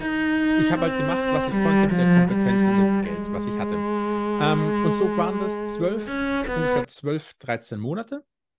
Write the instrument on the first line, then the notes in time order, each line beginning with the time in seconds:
cello
0.00 D#4
0.75 C4
1.51 G3
1.90 F3
2.28 G3
3.03 G#3
6.06 C#4
6.47 B3